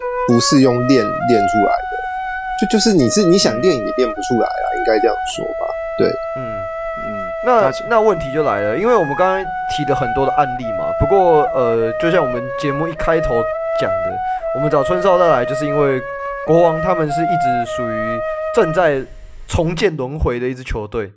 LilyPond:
\new Staff \with { instrumentName = "flute" } { \time 4/4 \tempo 4 = 102 b'8 cis''8 dis''4 f''4 fis''4~ | fis''4 dis''2 fis''4~ | fis''4 e''2.~ | e''2. gis''4 |
fis''2 e''4 fis''8 e''8 | dis''4 cis''4 dis''4 e''4 | fis''8 e''8 dis''2 cis''4 | dis''4 f''4 dis''2 | }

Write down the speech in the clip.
不是用练练出来的，就就是你是你想练也练不出来啊，应该这样说吧？对，嗯嗯，那那问题就来了，因为我们刚刚提了很多的案例嘛。不过呃，就像我们节目一开头讲的，我们找春少带来，就是因为国王他们是一直属于正在重建轮回的一支球队。